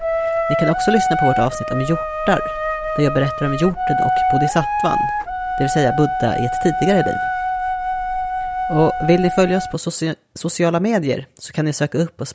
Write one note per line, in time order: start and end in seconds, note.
0.00 0.72 E5
0.72 1.47 F#5
1.47 3.72 D#5
3.73 4.48 F#5
4.48 5.23 G#5
5.25 9.74 F#5